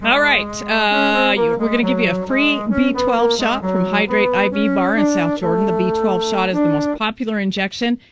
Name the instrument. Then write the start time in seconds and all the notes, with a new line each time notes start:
bassoon
0.01 G#3
0.90 C#4
1.13 C4
1.35 A#3
1.59 G#3
1.81 F#3
2.28 G#3
2.69 C#4
2.94 B3
3.16 A#3
3.38 G#3
3.61 F#3
4.07 B3
4.51 C#4
4.94 D4
5.41 A3
6.51 D4